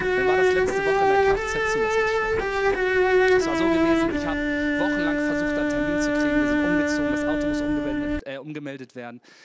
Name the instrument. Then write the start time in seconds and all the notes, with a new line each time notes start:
cello
0.00 F#4
0.69 G4
1.35 A4
2.39 G4
2.74 F#4
3.40 E4
4.11 D4